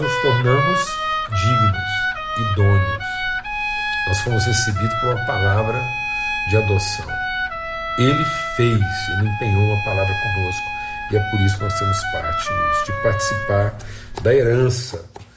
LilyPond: \new Staff \with { instrumentName = "oboe" } { \time 4/4 \tempo 4 = 140 b'4 cis''4 dis''4 e''4 | fis''4 dis''4 cis''4 fis''4 | gis''2 fis''4 e''4 | fis''4 gis''2.~ |
gis''8 fis''4 e''2~ e''8~ | e''8 fis''4 gis''2~ gis''8~ | gis''2 fis''4 e''4 | fis''8 e''8 d''4 cis''2 | }